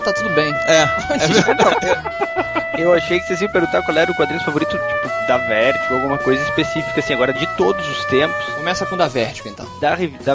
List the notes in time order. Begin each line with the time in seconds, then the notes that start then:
0.00 D5
0.49 E5
1.00 F#5
2.03 E5
3.53 F#5
4.58 D5
5.07 E5
6.08 D5
6.60 E5
7.60 D5